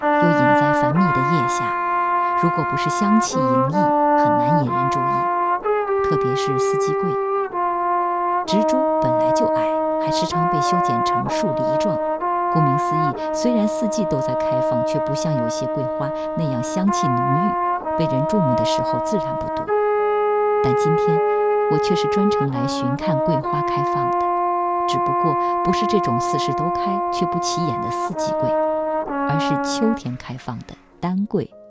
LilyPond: \new Staff \with { instrumentName = "trombone" } { \time 4/4 \tempo 4 = 64 d'4 f'2~ f'8 c'8 | d'4 f'4 gis'16 g'4.~ g'16 | f'4 dis'2 f'4 | dis'4 f'4 dis'2~ |
dis'2 f'4 dis'4~ | dis'4 gis'2. | cis'8 dis'8 f'2.~ | f'2 dis'4 cis'4 | }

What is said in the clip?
又隐在繁密的叶下。如果不是香气盈溢，很难引人注意。特别是四季桂，植株本来就矮，还时常被修剪成树篱状。顾名思义，虽然四季都在开放，却不像有些桂花那样香气浓郁，被人注目的时候自然不多。但今天，我却是专程来寻看桂花开放的，只不过不是这种四时都开却不起眼的四季桂，而是秋天开放的丹桂